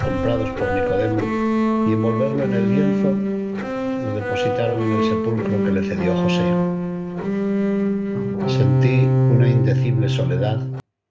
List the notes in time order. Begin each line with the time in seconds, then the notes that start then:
0.00 C4
0.58 B3
1.20 A3
2.40 G3
3.61 C4
4.19 B3
4.78 A3
5.40 G3
5.99 F3
7.22 G3
8.42 C3